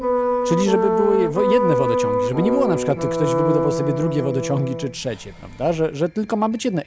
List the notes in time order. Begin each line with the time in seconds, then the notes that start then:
0.00 B3
0.65 A3
1.33 B3
2.32 B2
2.95 E3